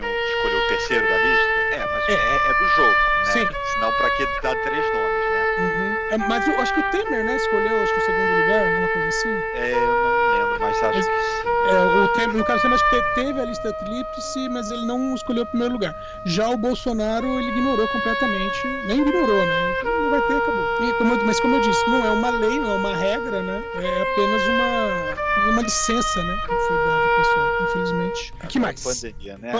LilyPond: \new Staff \with { instrumentName = "oboe" } { \time 4/4 \tempo 4 = 68 ais'4 a'4 d''2 | cis''4 a'2 g'4 | a'2. ais'4 | a'4 ais'4 d''4 dis''4~ |
dis''2.~ dis''8 cis''8~ | cis''4. c''4 ais'4.~ | ais'2. c''4~ | c''8 d''8 dis''4 ais'2 | }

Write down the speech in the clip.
escolher o terceiro da lista? É, mas É. é, é do jogo, né? Sim. Senão, pra que dar três nomes, né? Uhum. É, mas eu acho que o Temer, né, escolheu acho que o segundo lugar, alguma coisa assim. É, eu não lembro, mas acho Mas- que sim. É, o Temer, no caso do Temer, acho que te- teve a lista tríplice, mas ele não escolheu o primeiro lugar. Já o Bolsonaro, ele ignorou completamente. Nem ignorou, né? Não vai ter, acabou. E como eu- mas como eu disse, não é uma lei, não é uma regra, né? É apenas uma, uma licença, né? Que foi dada ao pessoal. Infelizmente. O que mais? pandemia, né?